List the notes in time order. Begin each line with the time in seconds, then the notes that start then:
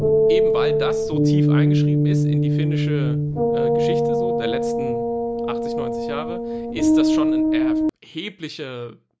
0.00 A3
1.11 D3
3.36 A#3
6.77 D#4